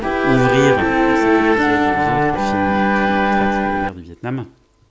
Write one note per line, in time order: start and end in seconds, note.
0.00 0.40 E4
0.00 0.80 G4
0.00 0.77 B4
0.00 1.56 G5
0.40 0.79 B3
0.77 1.19 C4
0.77 1.57 E4
0.77 2.32 A4
1.19 1.57 A3
1.57 1.94 D4
1.57 3.89 D4
1.57 2.35 F#5
1.94 2.33 D3
2.34 3.89 G3
2.34 3.89 B4
2.34 3.89 G5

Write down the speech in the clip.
ouvrir cet épisode aux autres films qui traitent de la guerre du Vietnam,